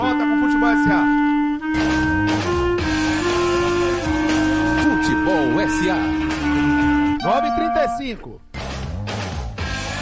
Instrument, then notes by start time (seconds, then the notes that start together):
clarinet
0.00 D4
1.59 D#4
2.43 F4
2.80 D#4
3.20 F4
4.00 D#4
6.39 D4
7.20 A#3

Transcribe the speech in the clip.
volta com Futebol S.A. Futebol SA. 9h35.